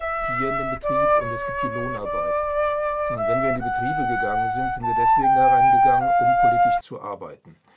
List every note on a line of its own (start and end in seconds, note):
0.00 0.80 E5
0.83 1.20 D5
1.20 2.00 C#5
2.04 3.17 D5
3.17 3.57 E5
3.59 4.79 F#5
4.81 5.21 A5
5.22 6.00 G5
6.00 6.80 F5